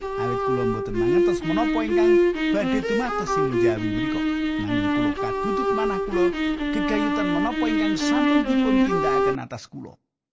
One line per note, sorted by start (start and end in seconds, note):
0.01 0.94 G4
0.94 1.40 F4
1.41 1.87 D#4
1.89 2.34 F4
2.34 2.58 D#4
2.60 2.82 C4
2.82 3.06 A#4
3.07 3.26 G#4
3.26 3.50 G4
3.52 3.76 F4
3.76 4.67 D#4
4.67 5.13 D4
5.16 6.10 G4
6.12 6.33 F4
6.33 6.56 D#4
6.58 7.50 D4
7.50 7.97 D#4
7.99 8.44 D4
8.44 8.88 C4
8.88 9.35 G4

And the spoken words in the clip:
awit kula mboten mangertos menapa ingkang badhe dumados sing jawi mriku nanging kula kadudut manah kula gegayutan menapa ingkang sampun dipun tindakaken atas kula